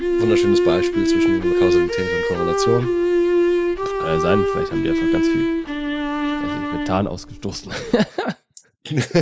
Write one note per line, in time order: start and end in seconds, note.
0.00 0.93 F4
0.93 1.40 E4
1.43 1.88 F4
1.88 2.34 A#4
2.34 2.81 G4
2.83 3.76 F4
3.76 4.70 G4
4.71 5.65 E4
5.66 7.07 D4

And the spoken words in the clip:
wunderschönes Beispiel zwischen Kausalität und Korrelation. Kann ja sein, vielleicht haben die einfach ganz viel, weiß nicht, Methan ausgestoßen.